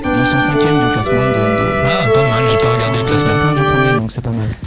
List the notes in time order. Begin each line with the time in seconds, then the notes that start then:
0.00 B3 D4 D5 G5
0.51 A3 F#5
1.04 G3 B4 E5
2.04 A3 A4 C#5
3.04 D3 D5 F#5
3.54 G4 G5